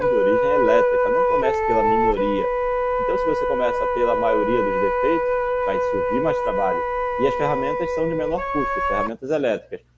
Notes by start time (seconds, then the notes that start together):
0.00 B4
1.42 A4
2.15 B4
8.36 C#5